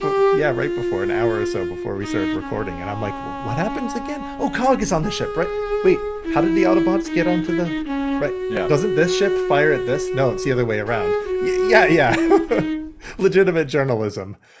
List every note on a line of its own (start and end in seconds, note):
0.00 0.39 G4
0.39 2.00 F4
2.02 2.40 D#4
2.40 5.02 C#4
5.02 6.23 G#4
6.24 7.05 E4
7.06 7.46 D#4
7.47 7.65 E4
7.65 7.85 D#4
7.85 8.22 C#4
8.22 10.84 F#4
10.87 11.25 G#4
11.25 12.06 F#4
12.07 12.48 E4
12.48 12.88 D#4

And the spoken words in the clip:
be- yeah, right before an hour or so before we started recording, and I'm like, "Wh- "What happens again? Oh, Cog is on the ship, right? Wait, how did the Autobots get onto the right? Yeah. Doesn't this ship fire at this? No, it's the other way around. Y- yeah, yeah, legitimate journalism,